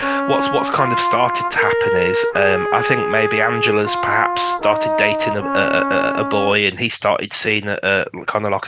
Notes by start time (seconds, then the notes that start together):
0.00 C#4
0.76 F4
1.55 A#4
2.33 G#4
3.84 F4
4.61 D#4
5.39 C#4